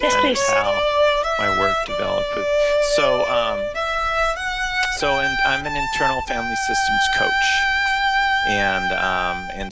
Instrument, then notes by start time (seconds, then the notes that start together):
violin
0.00 B4
0.34 C#5
0.63 D5
1.23 E5
1.88 D5
3.74 E5
4.36 F#5
5.00 G5
5.64 A5
6.26 G5